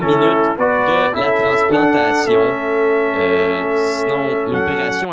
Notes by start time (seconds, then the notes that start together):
0.00 A3 C#4 E4 A4
0.57 B3 F#4 B4 D5
1.12 C#4 E4 A4 E5
1.70 D4 F#5
2.25 A3 C#4 E5
4.51 F#3 F#5